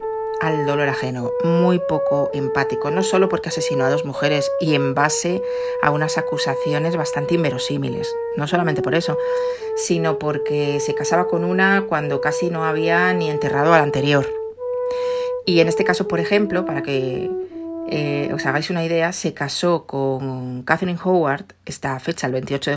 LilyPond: \new Staff \with { instrumentName = "horn" } { \time 4/4 \tempo 4 = 103 a'2 b'4 cis''4 | a'2 b'4 cis''4 | b'8 ais'8 b'2.~ | b'4. ais'4 fis'4 b'8~ |
b'8 a'8 gis'8 a'2~ a'8~ | a'8 b'4 a'2~ a'8~ | a'4 b'4. a'4 gis'8 | e'4 fis'4 e'2 | }